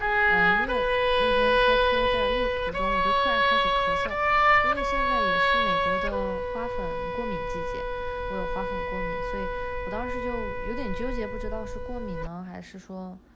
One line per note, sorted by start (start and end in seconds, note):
0.00 0.68 G#4
0.68 2.72 B4
2.73 4.09 C#5
4.09 4.75 D5
4.75 6.11 C#5
6.11 12.24 B4